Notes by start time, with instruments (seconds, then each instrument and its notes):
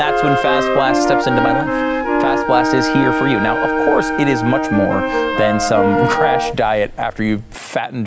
0.00 bassoon F4, clarinet G#4, oboe C5, flute F5
0.42 bassoon C4, clarinet G4, flute D#5
0.84 bassoon D4, clarinet F4, flute F5
1.03 oboe A#4
1.22 bassoon C#4, clarinet D#4, flute G5
1.65 bassoon C4, oboe C5, flute G#5
2.03 bassoon D4, clarinet F4, oboe A#4
2.45 bassoon D#4, clarinet D#4, flute G5
3.27 bassoon D#3
4.52 bassoon D#4
4.70 bassoon D4
4.88 bassoon C4, oboe C5
5.11 bassoon A#3
5.33 bassoon G#3, flute F5
5.71 bassoon A#3, clarinet D4, oboe A#4
6.11 bassoon D#3, clarinet A#3, flute G5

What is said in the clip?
that's when Fast Blast steps into my life. Fast Blast is here for you. Now, of course, it is much more than some crash diet after you've fattened